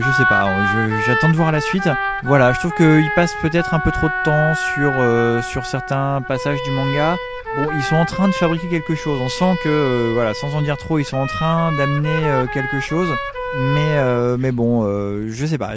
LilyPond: \new Staff \with { instrumentName = "oboe" } { \time 4/4 \tempo 4 = 135 fis'4 g'4 a'4 g'8 a'8 | g'4 fis'4 gis'2 | fis'1~ | fis'2~ fis'16 b'4.~ b'16~ |
b'8. a'8 g'4 c''4 b'8.~ | b'1~ | b'4 dis''4 cis''4 b'8 a'8 | gis'4 cis''4 b'2 | }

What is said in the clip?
Je sais pas. J'attends de voir la suite. Voilà, je trouve qu'il passe peut-être un peu trop de temps sur euh, sur certains passages du manga. Bon, ils sont en train de fabriquer quelque chose. On sent que, euh, voilà, sans en dire trop, ils sont en train d'amener euh, quelque chose. Mais, euh, mais bon, euh, je sais pas.